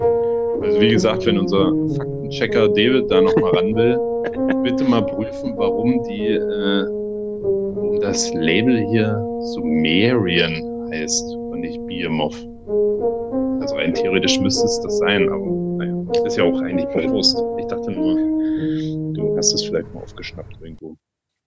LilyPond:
\new Staff \with { instrumentName = "tuba" } { \time 4/4 \tempo 4 = 97 ais4 gis8 fis8 f8 dis8 cis4 | gis4 a4 ais4 c'4 | cis'4 ais4 gis2 | g8 gis8 ais2.~ |
ais1~ | ais8 gis8 ais8 c'8 cis'8 ais8 c'8 ais8 | gis8 g8 f4 ais8 c'8 cis'8 c'8 | ais4 dis'4 dis4 gis4 | }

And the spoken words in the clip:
Also wie gesagt, wenn unser Faktenchecker David da nochmal ran will, bitte mal prüfen, warum die, äh, warum das Label hier Sumerian heißt und nicht Behemoth. Also rein theoretisch müsste es das sein, aber naja, ist ja auch eigentlich bewusst. Ich dachte nur, Du hast es vielleicht mal aufgeschnappt irgendwo.